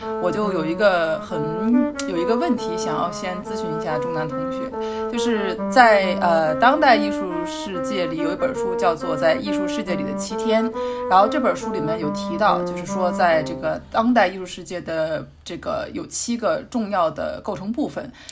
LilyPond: \new Staff \with { instrumentName = "bassoon" } { \time 4/4 \tempo 4 = 140 a4 fis4 gis4 a4 | d'8 cis'8 b4 a4 gis4 | a4 b4 c'4 a4 | ais8 a8 g8 a8 g4 c'4 |
d'4 dis'4 c'4 d'8 c'8 | ais4 c'4 d'4 g4 | a4 b4 c'4 a4 | g4 f4 g4 c4 | }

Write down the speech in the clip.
我就有一个很有一个问题想要先咨询一下钟南同学，就是在呃当代艺术世界里有一本书叫做《在艺术世界里的七天》，然后这本书里面有提到，就是说在这个当代艺术世界的这个有七个重要的构成部分，